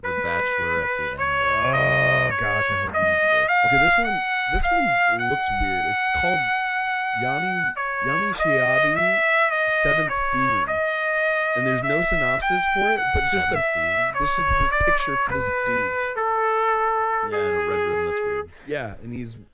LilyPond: \new Staff \with { instrumentName = "trumpet" } { \time 4/4 \tempo 4 = 104 b'2 cis''4 dis''4 | cis''4 dis''4 f''4 fis''4 | f''4 fis''2.~ | fis''4. cis''4 dis''4 e''8~ |
e''8 dis''4 cis''4 dis''4.~ | dis''8 e''4 g''4 fis''4 e''8~ | e''8 cis''4 d''8 cis''8 b'4. | a'2 gis'2 | }